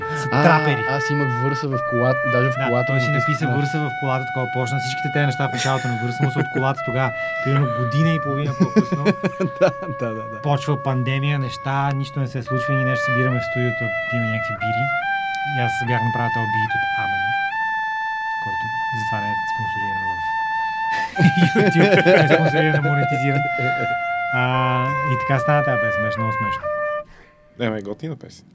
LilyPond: \new Staff \with { instrumentName = "trumpet" } { \time 4/4 \tempo 4 = 71 a'2 d''4 e''4 | fis''1 | e''4 d''4 cis''2~ | cis''2~ cis''8. d''4 e''16~ |
e''4~ e''16 f''8 g''4 a''4 g''16~ | g''8. a''2.~ a''16~ | a''4 g''2 f''4~ | f''4 c''4 d''4 c''8 d''8 | }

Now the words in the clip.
са трапери. аз имах върса в колата, даже в Да, колата. той си напис- написа да. върса в колата, такова почна. Всичките тези неща в началото на върса му са от колата тогава. Примерно година и половина по-късно. да, да, да, да. Почва пандемия, неща, нищо не се случва и ние нещо събираме в студиото, има някакви бири. И аз бях направил този бит от Амено, който затова не е спонсориран в YouTube, не е спонсориран, монетизиран. А, и така стана тази песен, беше много смешно. Не, ме готина песен.